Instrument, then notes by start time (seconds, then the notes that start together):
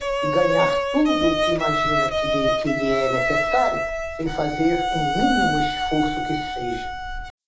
violin
0.00 C#5
1.05 D#5
1.60 E5
2.10 D#5
2.66 E5
4.25 F#5